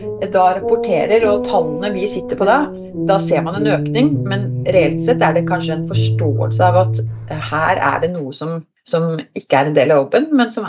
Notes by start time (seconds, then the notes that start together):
0.00 G#3
0.60 A#3
1.22 B3
2.37 F#3
2.93 E3
3.55 D3
4.12 B2
4.74 E3
5.91 A2